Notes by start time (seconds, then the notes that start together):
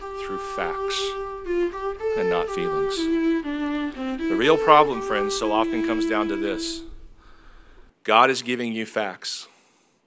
0.00 G4
1.45 F4
1.72 G4
1.99 A4
2.47 G4
2.96 E4
3.43 D4
3.95 C4
4.19 E4
4.42 A4
4.93 G4
5.41 E4